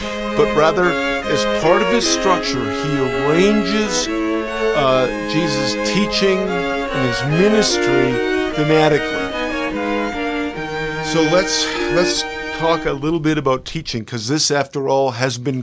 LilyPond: <<
  \new Staff \with { instrumentName = "violin" } { \time 4/4 \tempo 4 = 148 dis''2 f''4 dis''4 | cis''4 dis''4 e''2~ | e''2. fis''4 | gis''2. dis''4 |
f''4 fis''4 gis''8 fis''8 f''4 | fis''4 f''4 fis''4 gis''4 | f''2 g''2~ | g''4 gis''4 g''2 | }
  \new Staff \with { instrumentName = "violin" } { \time 4/4 c''2 cis''4 c''4 | ais'4 gis'2.~ | gis'2 cis''2 | c''1 |
cis''2 dis''4 ais'4~ | ais'8 dis''8 d''4 dis''4. cis''8 | b'4 ais'2.~ | ais'1 | }
  \new Staff \with { instrumentName = "viola" } { \time 4/4 gis'1 | f'8 fis'8 e'8 dis'8 cis'2~ | cis'4. dis'8 e'4 a'4 | dis'2. gis'4~ |
gis'4 ais'4 gis'4 f'4 | fis'4 ais'2 dis'4~ | dis'4 d'4 dis'2~ | dis'4 f'4 dis'2 | }
  \new Staff \with { instrumentName = "cello" } { \time 4/4 gis2 cis'4 gis4 | ais4 c'4 cis'2~ | cis'4. b8 a2 | gis1 |
cis'4 c'8 ais8 c'4 d'4 | dis'4 ais4 dis'8 cis'8 b8 ais8 | gis4 ais4 dis2 | dis'4 d'4 dis'2 | }
>>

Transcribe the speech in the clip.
but rather as part of his structure, he arranges uh, Jesus' teaching and his ministry thematically. So let's let's talk a little bit about teaching because this, after all, has been